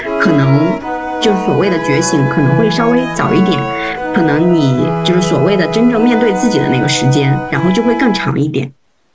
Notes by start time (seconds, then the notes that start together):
0.00 C#4 E4 G#4 E5
0.41 A#4
0.78 B3 D#4 B4 F#5
1.20 A3
1.58 G#3 E4 G#5
1.99 F#3
2.39 E3
2.76 C#5
2.97 D#5
3.15 A3 C#5 F#5
3.95 B3 D#4 B4
4.37 E5
4.76 E3 G#4
5.93 B3 D#4 F#5
7.48 E4 G#5